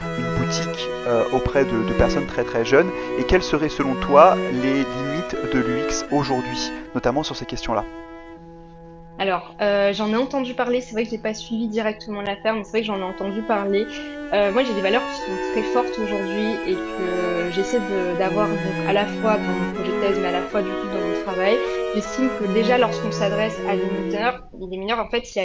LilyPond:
<<
  \new Staff \with { instrumentName = "violin" } { \time 4/4 \tempo 4 = 79 e''4 dis''4 cis''4 b'4~ | b'4 cis''4 d''16 dis''8. e''4 | a''4 gis''2.~ | gis''1~ |
gis''2. a''4~ | a''4 gis''4 fis''2 | gis''4 fis''4 e''4 dis''4 | cis''8 dis''8 e''8 dis''8 cis''2 | }
  \new Staff \with { instrumentName = "violin" } { \time 4/4 b'2 ais'4 fis'4~ | fis'4 ais'4 b'4 a'4 | b'1~ | b'1~ |
b'2. cis''4 | b'2 cis''4 b'4~ | b'4. ais'8 gis'4 fis'8 gis'8 | ais'4 b'2 ais'4 | }
  \new Staff \with { instrumentName = "viola" } { \time 4/4 gis'4 fis'4. e'8 dis'4~ | dis'4 fis'2 e'4 | b4 e'2.~ | e'1~ |
e'1 | fis'4 e'2 dis'4 | e'8 dis'8 cis'4 b8 cis'8 dis'8 e'8 | fis'4 gis'2 fis'8 e'8 | }
  \new Staff \with { instrumentName = "cello" } { \time 4/4 e4 b4 fis4 b,4~ | b,4 fis4 b4 cis'4 | dis'4 e'2 e4~ | e1~ |
e4 e'4 d'4 cis'4 | dis'4 e'4 a4 b4 | e4 fis4 gis8 ais8 b4 | ais4 gis8 fis8 e4 fis4 | }
>>